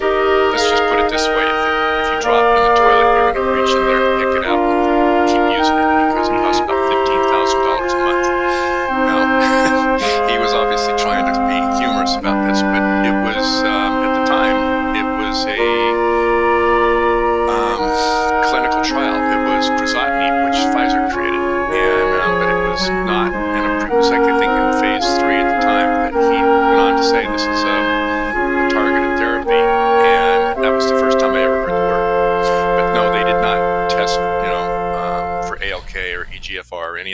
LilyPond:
<<
  \new Staff \with { instrumentName = "flute" } { \time 4/4 \tempo 4 = 54 dis''8 f''8 g''4 f''4 dis''4 | f''4 g''8 gis''8 ais''4 gis''4 | g''4 f''2 g''4~ | g''2 ais''2 |
fis''4 gis''4 f''8 fis''8 gis''4~ | gis''4. fis''4 f''4 g''8~ | g''8 gis''2 g''4 e''8~ | e''8 f''2.~ f''8 | }
  \new Staff \with { instrumentName = "oboe" } { \time 4/4 ais'4 dis''4 d''4 c''4 | ais'2 c''2~ | c''2. b'4 | c''2 d''2 |
ais'4 gis'2 cis''4~ | cis''4 c''8 ais'4 gis'4 ais'8~ | ais'8 c''4 gis'4 cis''4 c''8~ | c''1 | }
  \new Staff \with { instrumentName = "clarinet" } { \time 4/4 g'8 gis'8 ais'4. gis'8 g'4 | f'4 dis'8 f'8 g'4 f'4 | dis'4 gis'4 c'4 d'4 | dis'2 f'2 |
dis'2 cis'8 dis'8 f'8 fis'8 | gis'8 fis'16 f'16 dis'8 cis'8 dis'8 f'8 dis'8 cis'8~ | cis'8 dis'4 f'4 ais'4 g'8~ | g'8 a'2.~ a'8 | }
  \new Staff \with { instrumentName = "bassoon" } { \time 4/4 dis'2 ais4 c'4 | d'4 dis'4 e'4 f'4 | c'4 gis2 g4 | c'2 ais2 |
dis'4 c'4 cis'4 cis8 dis8 | f8 fis8 gis8 ais8 c'8 cis'8 c'8 ais8~ | ais8 gis4 cis'4 ais4 c'8~ | c'8 f2.~ f8 | }
>>